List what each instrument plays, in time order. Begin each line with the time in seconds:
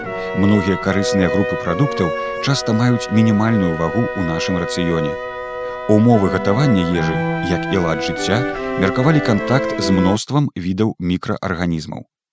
0.00 double bass F#3, cello F#4, violin A#4, trumpet E5
0.85 double bass B3, violin B4, trumpet D#5
1.65 double bass A#3, violin C#5, trumpet C#5
2.47 double bass B3, violin B4, trumpet D#5
6.11 double bass G3, cello B3, trumpet E5
6.52 double bass F#3
6.93 double bass E3, cello E4, trumpet G5
7.74 double bass B3, trumpet F#5
8.15 cello D4, violin G4
8.54 double bass C4, cello C4, trumpet E5
8.94 double bass B3, cello D4
9.35 double bass A3, cello E4, violin C5
9.76 double bass G3, violin B4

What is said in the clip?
Многія карысныя групы прадуктаў часта маюць мінімальную вагу ў нашым рацыёне. Умовы гатавання ежы, як і лад жыцця, меркавалі кантакт з мноствам відаў мікраарганізмаў.